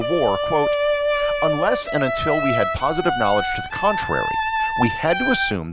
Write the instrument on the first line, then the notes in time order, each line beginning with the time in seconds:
violin
0.00 D5
1.85 E5
2.79 F#5
3.70 A5
5.06 G5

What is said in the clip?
war, quote, Unless and until we had positive knowledge to the contrary, we had to assume